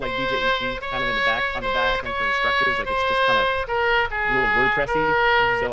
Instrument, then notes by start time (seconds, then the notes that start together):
oboe
0.01 C5
0.81 C#5
1.61 C5
2.04 C#5
2.85 C5
3.67 A#4
4.10 G#4
4.87 A#4